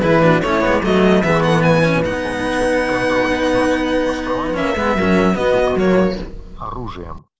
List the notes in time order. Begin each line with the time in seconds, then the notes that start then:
0.00 E3 E4 G#4 B4
0.22 D4 F#4
0.41 A3 C#4 E4 C#5
0.61 G#3 B3
0.82 F#3 A3 F#4 D#5
1.22 E3 B3 G#4 E5
1.42 A4 F#5
1.62 B4 G#5
1.83 C#4
2.04 B3 D#4 F#5
4.54 A#3 C#4 E5
4.77 G#3 B3
4.95 F#3 C#4 A#4
5.34 B3 F#4 D#5
5.75 F#3 A#3 C#5